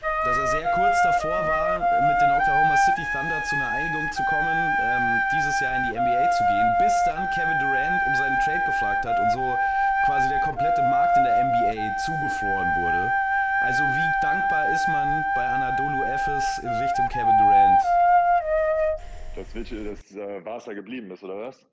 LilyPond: \new Staff \with { instrumentName = "flute" } { \time 4/4 \tempo 4 = 101 dis''4 f''4 dis''4 f''4 | g''4 gis''2 g''4~ | g''2 f''2 | g''2.~ g''16 f''8 g''16~ |
g''4.~ g''16 f''2 g''16~ | g''1~ | g''1 | f''8 g''16 gis''16 g''4 f''4 dis''4 | }